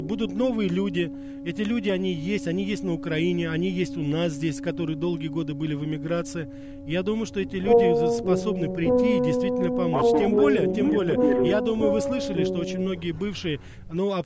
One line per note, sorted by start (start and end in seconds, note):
0.00 7.65 C#4
7.66 8.23 A#3
8.23 8.82 F#3
8.84 10.00 B3
10.00 10.30 A#3
10.30 10.58 G#3
10.58 11.15 F#3
11.15 11.74 B3
11.79 12.35 C#4
12.35 12.94 F#3